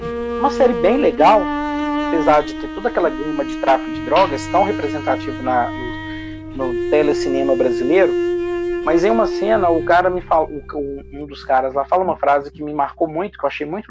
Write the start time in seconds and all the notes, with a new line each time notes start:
0.00 A#3
1.18 D4
2.38 D#4
6.59 F4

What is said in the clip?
Uma série bem legal, apesar de ter toda aquela gama de tráfico de drogas tão representativo na, no, no telecinema brasileiro. Mas em uma cena, o cara me fala, um dos caras lá fala uma frase que me marcou muito, que eu achei muito